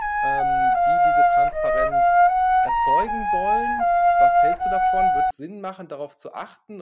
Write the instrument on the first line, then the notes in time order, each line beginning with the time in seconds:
flute
0.00 G#5
0.38 F#5
0.74 F5
1.51 D#5
1.91 F5
2.28 F#5
2.66 A#5
3.06 G#5
3.79 F5
4.57 F#5